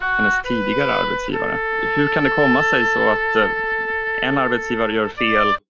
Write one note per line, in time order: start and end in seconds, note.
0.00 0.43 F#4
0.44 1.32 B4
1.32 5.13 A4
5.16 5.58 D5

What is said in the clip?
hennes tidigare arbetsgivare. Hur kan det komma sig så att eh, en arbetsgivare gör fel,